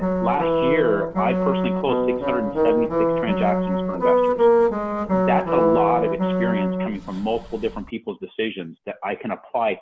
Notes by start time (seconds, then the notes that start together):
0.00 F#3
0.36 E3
1.14 F#3
1.84 B2
2.19 C#3
2.53 D#3
2.88 E3
3.26 F#3
3.99 B3
4.37 A#3
4.70 G#3
5.08 F#3
5.44 E3
6.18 F#3